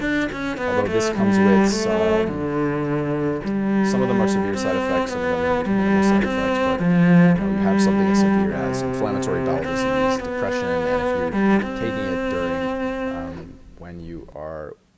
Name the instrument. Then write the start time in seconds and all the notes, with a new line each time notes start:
cello
0.00 D4
0.32 C#4
0.57 B3
0.87 A3
1.15 G3
1.71 A3
2.27 D3
3.44 G3
4.54 C4
5.08 B3
5.65 G3
6.24 C4
6.79 F3
7.38 G3
8.50 C3
9.64 C4
10.19 B3
11.32 G3
11.62 C4